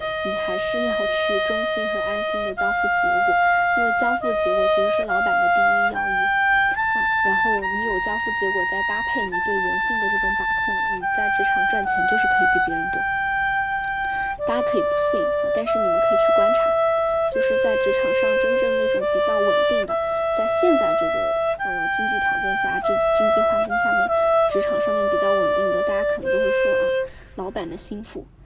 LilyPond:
\new Staff \with { instrumentName = "clarinet" } { \time 4/4 \tempo 4 = 71 dis''2. f''4~ | f''4 dis''4 f''4 g''4 | a''4 ais''2 a''4~ | a''4 g''4 fis''4 g''4~ |
g''4 d''4. e''4.~ | e''8 c''2 d''4 e''8~ | e''4. g''4. e''4 | f''8 e''8 d''2 c''4 | }